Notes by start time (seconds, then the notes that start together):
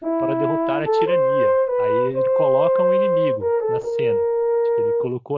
0.02 E4
0.85 A4
1.06 C5
1.67 B4
2.14 C5
3.41 A#4
3.60 A4
3.83 A#4